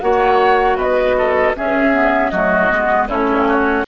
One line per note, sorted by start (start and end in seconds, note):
0.00 0.75 A#3
0.00 1.55 F#4
0.00 0.77 C#5
0.00 0.77 F#5
0.75 1.52 B3
0.75 1.16 B4
0.75 1.55 D#5
1.17 1.55 A4
1.55 1.93 C#4
1.55 2.32 C#4
1.55 2.31 G#4
1.55 2.30 E5
1.93 2.31 B3
2.30 2.70 F#3
2.30 2.70 A3
2.30 3.08 F#4
2.30 3.07 D#5
2.70 3.09 G#3
2.70 3.08 B3
3.08 3.84 A3
3.08 3.84 C#4
3.08 3.47 E4
3.08 3.84 C#5
3.48 3.84 F#4